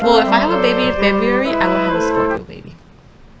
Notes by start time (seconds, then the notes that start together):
0.00 A3 C4 C5 F5
0.24 G3 E5
0.44 F#3 A4 D5
0.95 G3 G4
1.42 G#3 E4 B4 E5
1.89 A3 C5
2.14 A4
2.29 G4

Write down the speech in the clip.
Well, if I have a baby in February, I would have a Scorpio baby.